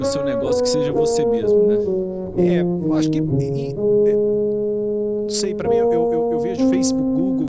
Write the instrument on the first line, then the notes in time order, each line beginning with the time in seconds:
tuba
0.00 C#4
0.45 B3
0.94 A#3
1.41 G#3
1.85 F#3
2.36 F3
2.80 D#3
3.30 C#3
3.75 G#3
5.64 A#3
6.57 C4